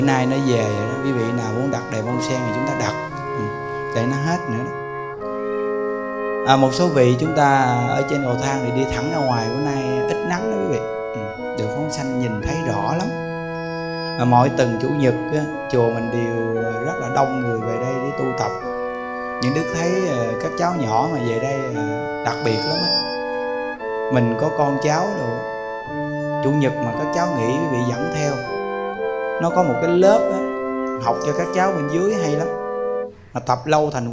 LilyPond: <<
  \new Staff \with { instrumentName = "trumpet" } { \time 4/4 \tempo 4 = 58 ais'2 c''4 cis''4~ | cis''4 dis''2 f''4 | fis''4 gis''4 fis''2 | gis''1 |
fis''4 e''4 d''2 | e''4 fis''4 gis''4 a''4~ | a''2. g''4~ | g''8 f''8 e''4 d''2 | }
  \new Staff \with { instrumentName = "horn" } { \time 4/4 f'4 fis'2 gis'4~ | gis'1 | a'4 gis'4 cis''4 b'4~ | b'2. cis''4~ |
cis''4 b'8 ais'8 b'2 | a'2 b'4 cis''4~ | cis''4 d''2~ d''8 b'8 | c''8 d''8 g'4 a'4 b'4 | }
  \new Staff \with { instrumentName = "trombone" } { \time 4/4 cis'2 dis'4 f'4~ | f'4 c'2 cis'4 | dis'4 e'2 dis'4 | e'1 |
fis'2. g'4 | e'4 d'2 e'4~ | e'4 d'4 f'4 g'8 f'8 | e'8 d'8 c'2 b4 | }
  \new Staff \with { instrumentName = "tuba" } { \time 4/4 ais8 gis8 fis4 dis4 cis4~ | cis4 gis2 cis'4 | c'4 cis'8 gis8 a4 b4 | e2 e'8 dis'8 cis'8 b8 |
ais4 fis4 b2 | cis'4 d'4 b4 a4~ | a4 d4 d'8 c'8 b8 g8 | a8 b8 c'4 fis4 gis4 | }
>>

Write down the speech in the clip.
nay nó về rồi đó. Quý vị nào muốn đặt đèn bông sen thì chúng ta đặt. Ừ, để nó hết nữa đó. À, một số vị chúng ta ở trên cầu thang thì đi thẳng ra ngoài. Bữa nay ít nắng đó quý vị. Ừ, Đường phóng xanh nhìn thấy rõ lắm à, mỗi tuần chủ nhật á, chùa mình đều ờ, rất là đông người về đây để tu tập. Những đức thấy à, các cháu nhỏ mà về đây à, đặc biệt lắm á. Mình có con cháu rồi chủ nhật mà các cháu nghỉ quý vị dẫn theo. Nó có một cái lớp á, học cho các cháu bên dưới hay lắm. Mà tập lâu thành